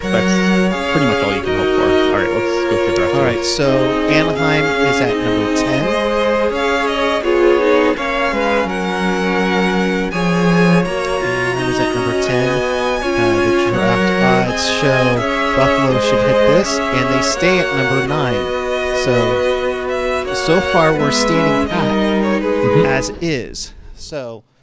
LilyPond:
<<
  \new Staff \with { instrumentName = "violin" } { \time 4/4 \tempo 4 = 83 fis''4 f''4 dis''4 cis''4~ | cis''4 dis''4 f''4 dis''4~ | dis''4 f''8 dis''8 cis''4 f''4 | fis''2 gis''4 ais''4~ |
ais''4 gis''2 fis''4 | gis''4 e''4 dis''4 e''4 | fis''4 dis''2~ dis''8 e''8 | fis''4 e''4 dis''8. cis''16 b'4 | }
  \new Staff \with { instrumentName = "violin" } { \time 4/4 cis''2 ais'2~ | ais'4 gis'2. | c''4 cis''4 gis'4 cis''8 b'8 | ais'2 cis''2 |
dis''2 cis''2 | dis''4 cis''4 c''4 cis''4~ | cis''4 b'2. | cis''4 b'4 ais'4 gis'4 | }
  \new Staff \with { instrumentName = "viola" } { \time 4/4 ais'4 gis'4 fis'4 f'4~ | f'4 dis'4 cis'4 dis'4 | gis'2 f'8 dis'8 cis'4~ | cis'2 gis'4 fis'4~ |
fis'2 f'4 ais'4 | gis'1 | fis'1~ | fis'4 b8 cis'8 dis'2 | }
  \new Staff \with { instrumentName = "cello" } { \time 4/4 fis4 cis'4 dis'4 ais4~ | ais4 c'4 cis'4 c'4 | gis4 cis'4 b4 ais8 gis8 | fis2 f4 ais8 f'8 |
dis'8 cis'8 b4 cis'4 fis4 | c'4 cis'4 gis4 cis'4 | ais4 b2. | ais4 gis4 g4 gis4 | }
>>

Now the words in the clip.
that's pretty much all you can hope for. All right, let's go through the rest All right, this. so Anaheim is at number 10. Anaheim is at number 10. Uh, the draft odds show Buffalo should hit this, and they stay at number 9. So, so far, we're standing pat Mhm. as is. So,